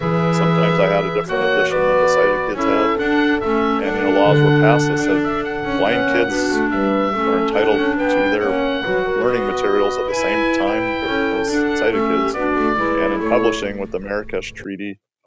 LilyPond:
<<
  \new Staff \with { instrumentName = "oboe" } { \time 4/4 \tempo 4 = 141 e''2. fis''4 | d''2 e''4 fis''4 | e''4 fis''2.~ | fis''16 e''8 fis''2. e''16~ |
e''4.~ e''16 fis''4 g''4 fis''16~ | fis''4.~ fis''16 dis''2 gis''16~ | gis''4 g''2 fis''4 | e''4 d''2 cis''4 | }
  \new Staff \with { instrumentName = "horn" } { \time 4/4 b'2. cis''4 | b'2 a'2~ | a'1~ | a'4.~ a'16 cis''4 fis'4 b'16~ |
b'8. a'2 b'4 cis''16~ | cis''8. b'8 ais'8 b'2~ b'16~ | b'2 a'2~ | a'8 g'8 fis'4 b'4 a'4 | }
  \new Staff \with { instrumentName = "clarinet" } { \time 4/4 gis'2. fis'4~ | fis'2 e'4 d'4 | cis'4 d'2.~ | d'4.~ d'16 cis'4 d'4~ d'16~ |
d'8. cis'4 d'2 cis'16~ | cis'8. fis'2. e'16~ | e'2. d'4 | cis'4 d'4 e'2 | }
  \new Staff \with { instrumentName = "double bass" } { \time 4/4 e2. ais4 | b2 cis'4 d'4 | a4 d'4 d4.~ d16 d'16~ | d'4~ d'16 cis'8 b8 ais8 b8 a8 g16~ |
g8. a4 d'8 cis'8 b4 ais16~ | ais8. fis4 b2 e'16~ | e'2 cis'4 d'4 | a4 b8 a8 gis4 a4 | }
>>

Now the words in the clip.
Sometimes I had a different edition than the sighted kids had. And you know, laws were passed that said blind kids are entitled to their learning materials at the same time as sighted kids. And in publishing with the Marrakesh Treaty,